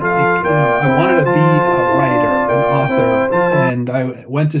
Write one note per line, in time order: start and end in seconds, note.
0.00 0.41 F3
0.00 0.82 F4
0.00 0.42 A4
0.00 0.43 F5
0.42 0.83 A#3
0.42 0.83 D5
0.42 1.25 G5
0.83 1.24 C4
0.83 1.25 E4
0.83 2.06 C5
1.24 1.65 F3
1.24 2.89 F4
1.24 2.48 A5
1.66 1.87 F4
1.90 2.07 E4
2.07 2.26 D4
2.07 2.88 D5
2.26 2.47 C4
2.48 2.87 A#3
2.48 3.30 G5
2.87 3.28 C4
2.87 3.30 E4
2.87 3.70 C5
3.30 3.70 F3
3.30 3.51 F4
3.30 3.70 A5
3.51 3.70 E4